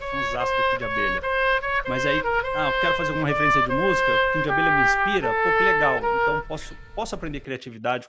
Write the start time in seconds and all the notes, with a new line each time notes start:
0.00 C#5
0.38 C5
0.80 C#5
1.22 C5
1.61 C#5
1.85 C5
2.24 A#4
2.43 C5
3.28 D5
3.68 C5
4.48 G4
5.21 A4
6.02 A#4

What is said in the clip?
fanzaço do Kid Abelha. Mas aí, ah, eu quero fazer alguma referência de música, Kid de Abelha me inspira, pô, que legal. Então, posso, posso aprender criatividade